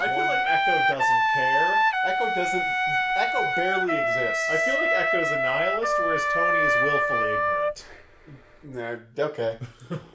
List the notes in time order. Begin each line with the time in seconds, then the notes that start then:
0.00 F#5
0.45 G5
0.99 A5
1.92 F#5
3.87 E5
5.82 D5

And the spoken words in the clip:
I feel like Echo doesn't care. Echo doesn't. Echo barely exists. I feel like Echo's a nihilist, whereas Tony is willfully ignorant. No, okay.